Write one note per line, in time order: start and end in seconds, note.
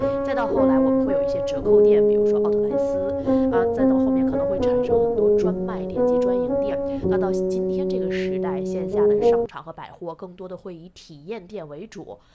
0.00 0.54 C#4
0.55 1.07 C4
1.07 1.61 C#4
1.64 2.70 G#3
2.70 3.24 C#4
3.26 3.52 C4
3.52 3.77 A#3
3.77 4.31 C4
4.32 4.59 C#4
4.59 4.86 B3
4.89 5.15 A#3
5.15 5.41 G#3
5.41 5.95 F#3
5.96 6.48 B3
6.48 7.02 C#4
7.03 8.91 F#3
8.91 9.18 G#3
9.21 9.46 A#3